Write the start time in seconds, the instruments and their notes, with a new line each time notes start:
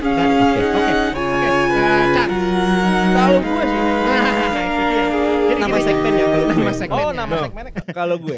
0.00 cello C#4, viola C#4, violin G#4 F5
0.58 viola D#4, violin F#5
1.12 cello C#3, viola F4, violin C#5 G#5
1.69 violin B4
2.27 cello F#3, violin A#4 F#5
2.82 viola D#4
3.42 cello G#3, violin B4 F5
4.51 cello A#3, viola D4, violin A#4
5.11 violin G#4
5.66 cello D#3, viola D#4, violin G4 D#5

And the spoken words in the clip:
gitu Dan Oke. oke, oke, eh, chance. Kalau gue sih Nah, itu dia. Jadi nama gini, segmennya kalau gue. Nama segmennya. oh nama No. segmennya Kalau gue.